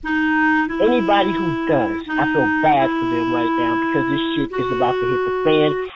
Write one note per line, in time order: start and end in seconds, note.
0.03 0.67 D#4
0.67 2.05 E4
2.05 2.74 D#4
2.76 4.49 E4
4.50 5.87 F#4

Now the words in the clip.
Anybody who does, I feel bad for them right now because this shit is about to hit the fan.